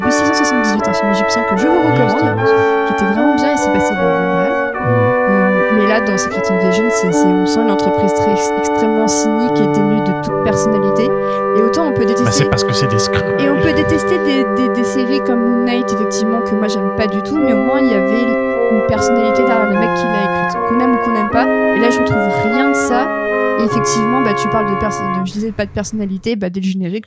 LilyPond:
<<
  \new Staff \with { instrumentName = "trumpet" } { \time 4/4 \tempo 4 = 76 d''4 e''4 fis''4 g''4 | fis''2 d''2 | e''4 fis''2.~ | fis''4 d''2.~ |
d''1~ | d''2 e''2 | f''4 gis''4 cis''4 dis''4 | f''4 dis''4 cis''2 | }
  \new Staff \with { instrumentName = "horn" } { \time 4/4 a'1~ | a'8 b'8 cis''4 b'2 | a'1~ | a'4 b'2.~ |
b'1~ | b'2 c''2~ | c''2 ais'4 gis'4~ | gis'1 | }
  \new Staff \with { instrumentName = "trombone" } { \time 4/4 fis'4 e'4 d'4 cis'4 | d'4 cis'4 fis'4 g'4 | e'4 d'2.~ | d'2 g'2~ |
g'1~ | g'1 | c'4 f'2 dis'4~ | dis'8 cis'4 c'8 f'2 | }
  \new Staff \with { instrumentName = "tuba" } { \time 4/4 d'4 cis'4 b4 a4 | d'4 ais4 b2 | cis'4 d'2. | d4 g2.~ |
g1~ | g2 c'4. ais8 | gis8 g8 f4 ais4 c'4 | cis'4 gis4 cis2 | }
>>